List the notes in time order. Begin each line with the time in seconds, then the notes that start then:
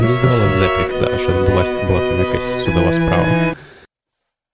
0.00 A#3 F#4 C#5 E5
0.89 B3 B4 D#5
1.77 B2
2.64 E3 E4 G#5
3.11 D#4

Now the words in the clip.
Мені здавалось, з Epic, да, що була була там якась судова справа.